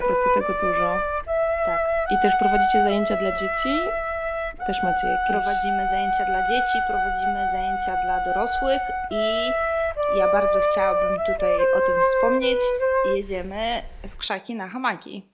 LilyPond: \new Staff \with { instrumentName = "flute" } { \time 4/4 \tempo 4 = 145 b'4 d''2 e''4~ | e''4 fis''2 e''4~ | e''2. fis''4~ | fis''1~ |
fis''1~ | fis''2 e''2 | d''2. e''8 d''8 | c''2 b'4 c''4 | }